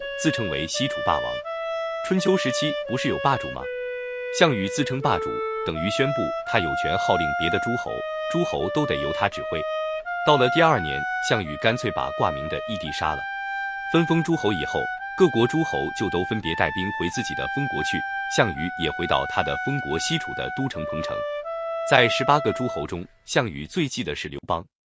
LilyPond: \new Staff \with { instrumentName = "clarinet" } { \time 4/4 \tempo 4 = 84 cis''4 d''4 e''4 d''4 | cis''4 b'2 a'4 | e''4 f''2 dis''4 | d''4 dis''4 f''4 fis''4 |
dis''2 g''2 | fis''4 g''2 a''4 | g''2 fis''2~ | fis''4 d''4 e''2 | }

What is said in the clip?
自称为西楚霸王，春秋时期不是有霸主吗？项羽自称霸主，等于宣布他有权号令别的诸侯，诸侯都得由他指挥。到了第二年，项羽干脆把挂名的义帝杀了。分封诸侯以后，各国诸侯就都分别带兵回自己的封国去，项羽也回到他的封国西楚的都城彭城。在十八个诸侯中，项羽最忌的是刘邦，